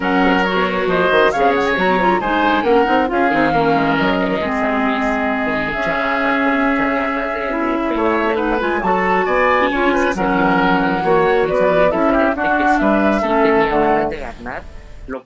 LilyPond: <<
  \new Staff \with { instrumentName = "flute" } { \time 4/4 \tempo 4 = 136 fis''4 cis''4 dis''4 f''8 fis''16 gis''16 | ais''4 gis''4 fis''4 f''4~ | f''4 dis''2.~ | dis''4 e''2.~ |
e''2. fis''8 gis''8 | a''4 gis''2 fis''4~ | fis''2 d''4 e''4 | fis''4 e''2 fis''4 | }
  \new Staff \with { instrumentName = "oboe" } { \time 4/4 ais'2 c''4 cis''4~ | cis''4 c''4 ais'4 gis'4 | ais'2 gis'2~ | gis'1~ |
gis'2 cis''4 b'4 | a'4 d''4 cis''8 b'8 ais'4~ | ais'4 cis''4 b'4 a'8 g'8 | fis'4 b'4 a'2 | }
  \new Staff \with { instrumentName = "clarinet" } { \time 4/4 cis'4 fis'2 gis'4 | fis'8 f'8 dis'4 cis'8 dis'8 f'8 dis'8 | cis'2 c'2~ | c'4 cis'2.~ |
cis'4 e'2 dis'8 f'8 | fis'2 f'4 cis'4~ | cis'4 fis'2 e'4 | d'2 cis'4 a4 | }
  \new Staff \with { instrumentName = "bassoon" } { \time 4/4 fis2 f8 dis8 cis4 | fis4 gis4 ais8 c'8 cis'8 c'8 | ais8 gis8 fis4 gis2~ | gis4 cis'2.~ |
cis'2 a4. gis8 | fis4 b4 cis'4 fis4~ | fis4 ais4 b4 cis'4 | d'4 g4 a4 d4 | }
>>